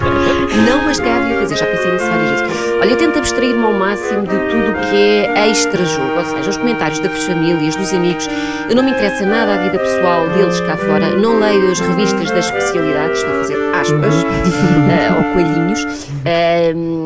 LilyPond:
<<
  \new Staff \with { instrumentName = "trumpet" } { \time 4/4 \tempo 4 = 120 cis''4 gis''4 f''4 dis''4 | f''4 d''2.~ | d''8 dis''4 f''2 g''8~ | g''1~ |
g''4. gis''4 g''8 f''8 dis''8~ | dis''8 d''2 c''4.~ | c''8 f''4 e''4. d''4 | e''4 f''2. | }
  \new Staff \with { instrumentName = "clarinet" } { \time 4/4 gis'2~ gis'8 ais'8 c''4~ | c''4 ais'2. | gis'8 g'4 c''4 ais'4.~ | ais'1~ |
ais'4. c''4 d''4 c''8~ | c''4. b'4 g'4 a'8 | ais'8 c''8 d''8 c''8 ais'4 a'4~ | a'1 | }
  \new Staff \with { instrumentName = "clarinet" } { \time 4/4 f'4 dis'4 f'8 g'8 gis'8 fis'8 | f'1~ | f'8 dis'2 d'4 dis'8~ | dis'1~ |
dis'2~ dis'8 d'4 g'8~ | g'8 gis'4 g'8 f'8 dis'4 c'8~ | c'8 a'8 g'2~ g'8 f'8 | e'4 d'2. | }
  \new Staff \with { instrumentName = "double bass" } { \time 4/4 cis'4 c'4 cis'4 gis4 | a4 ais2. | b8 c'8 ais8 gis4 ais4 dis8~ | dis2.~ dis8 dis'8~ |
dis'8 d'4 c'4 b4 c'8~ | c'8 f4 g4 c'4 f8 | g8 a8 b8 c'4 cis'8 d'4 | cis'4 d'2. | }
>>